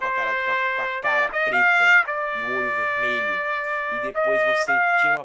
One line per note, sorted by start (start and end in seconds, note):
0.00 1.03 C5
1.03 1.29 D5
1.32 1.52 D#5
1.52 2.04 F5
2.06 4.13 D5
4.14 4.66 D#5
4.67 5.17 F5